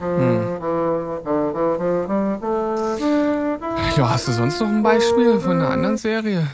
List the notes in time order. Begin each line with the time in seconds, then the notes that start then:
0.00 F3
0.59 E3
1.24 D3
1.53 E3
1.78 F3
2.07 G3
2.41 A3
2.98 D4
3.60 E4
4.23 F4
4.82 A#3
5.40 C4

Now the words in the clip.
Hm. Ja, hast du sonst noch ein Beispiel von einer anderen Serie?